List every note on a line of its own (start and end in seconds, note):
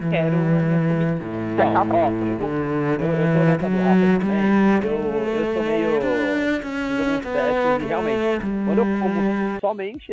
0.00 1.20 E3
1.20 2.39 A2
2.39 2.99 D3
2.99 3.59 E3
3.61 4.21 F#3
4.22 4.82 G3
4.82 6.02 A3
6.02 6.62 D4
6.62 7.22 C#4
7.23 7.80 B3
7.80 8.40 A3
8.42 9.59 G3